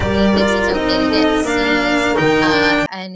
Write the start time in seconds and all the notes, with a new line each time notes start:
0.00 G3 G4 A#4 D5
0.40 F4
0.72 C4 D#4 D#5
1.08 A4
1.43 A#3 D4 A#4 F5
2.15 D#3 D#4 G5
2.51 D4